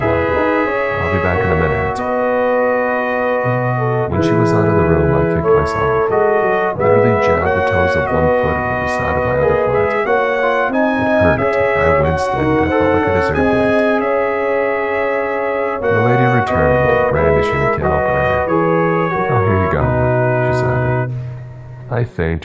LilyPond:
<<
  \new Staff \with { instrumentName = "trumpet" } { \time 4/4 \tempo 4 = 91 e''2. dis''4~ | dis''2~ dis''16 b'4.~ b'16~ | b'16 cis''4 dis''4 e''4 fis''8.~ | fis''16 dis''2~ dis''8 e''8 fis''8.~ |
fis''16 gis''4 e''4 fis''4.~ fis''16~ | fis''16 gis''4 e''2~ e''8. | fis''4 dis''4 e''4 dis''4 | cis''2 b'2 | }
  \new Staff \with { instrumentName = "horn" } { \time 4/4 b'4 cis''2 b'4~ | b'4.~ b'16 a'8 gis'4.~ gis'16~ | gis'16 a'2 b'4 cis''8.~ | cis''16 b'2. cis''8.~ |
cis''16 dis''4 cis''4. ais'8 c''8 cis''16~ | cis''16 dis''4 cis''2~ cis''8.~ | cis''4 b'4. ais'8 b'4~ | b'4 ais'4 fis'2 | }
  \new Staff \with { instrumentName = "trombone" } { \time 4/4 gis'2 fis'2~ | fis'2~ fis'16 e'4.~ e'16~ | e'4~ e'16 fis'4 b4 fis'8.~ | fis'2~ fis'16 gis'4 fis'8 f'16~ |
f'16 dis'4 gis'4 fis'4 a'8.~ | a'16 gis'2.~ gis'8. | fis'2 e'4 fis'4 | gis'4 fis'8 e'8 dis'2 | }
  \new Staff \with { instrumentName = "tuba" } { \time 4/4 e'8 dis'8 cis'4 ais4 b4~ | b4~ b16 b,4 e4.~ e16~ | e16 a4 gis8 fis8 gis4 ais8.~ | ais16 b2 ais8 gis8 ais8.~ |
ais16 c'4 cis'4. dis'4 cis'16~ | cis'16 c'4 cis'2~ cis'8. | ais4 b8 ais8 gis4 fis4 | e4 fis4 b,2 | }
>>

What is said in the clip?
one. I'll be back in a minute. When she was out of the room, I kicked myself literally jabbed the toes of one foot into the side of my other foot. It hurt, I winced, and I felt like I deserved it. The lady returned, brandishing a can opener. Oh, here you go, she said. I thanked